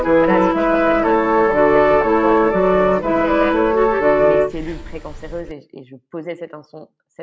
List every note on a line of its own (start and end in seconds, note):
0.00 0.27 E3
0.00 1.49 E4
0.00 0.27 G#4
0.00 0.53 B4
0.27 0.52 F#3
0.27 0.52 A4
0.54 1.03 G#3
0.54 1.03 B4
0.54 1.03 E5
1.03 1.50 A3
1.03 3.01 A4
1.03 1.53 C#5
1.50 2.00 D3
1.50 2.02 F#4
1.50 2.02 D5
2.02 2.52 A3
2.02 2.51 E4
2.02 2.50 C#5
2.50 3.02 F#3
2.50 3.00 F#4
2.50 3.00 D5
3.01 3.51 G#3
3.01 3.73 E4
3.01 3.74 B4
3.01 3.27 E5
3.27 3.52 D5
3.51 3.98 A3
3.51 4.02 C#5
3.73 3.85 F#4
3.73 4.49 A4
3.91 4.00 G4
3.98 4.47 D3
3.98 4.49 F#4
3.98 4.51 D5